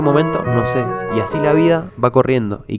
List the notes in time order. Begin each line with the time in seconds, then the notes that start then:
0.00 E3 E4 G#4 C#5
0.21 A#4
0.40 B2 F#4 B4 D#5
0.83 F#3 A#4 C#5
1.08 E4
1.30 G#3 D#4 G#4 B4